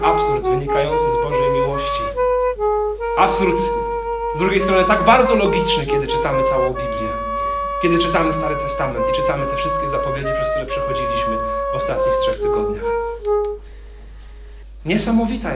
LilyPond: \new Staff \with { instrumentName = "saxophone" } { \time 4/4 \tempo 4 = 141 gis'4 fis'8 gis'8 ais'4 b'4 | cis''4 b'4 gis'4 ais'4~ | ais'2~ ais'8. cis''4~ cis''16~ | cis''16 c''8 ais'4 gis'8 ais'8 c''4 cis''16~ |
cis''1~ | cis''4 c''4 cis''2 | dis''4 cis''2. | c''4 gis'4 ais'4 gis'4 | }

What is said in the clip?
absurd wynikający z Bożej miłości. Absurd z drugiej strony tak bardzo logiczny, kiedy czytamy całą Biblię. Kiedy czytamy Stary Testament i czytamy te wszystkie zapowiedzi, przez które przechodziliśmy w ostatnich trzech tygodniach. Niesamowita